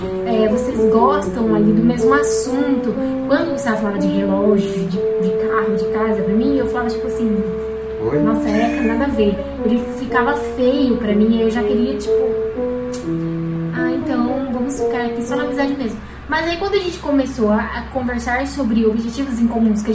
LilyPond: \new Staff \with { instrumentName = "tuba" } { \time 4/4 \tempo 4 = 122 fis4 b8 a8 g8 fis8 e4 | a4 b4 c'4 cis'4 | d'4 g4 a2~ | a1~ |
a8 d'2 cis'4 b8~ | b8 ais4 b4 fis4 gis8~ | gis8 a4 b4 e4. | e'8 dis'8 cis'8 b8 ais4 b4 | }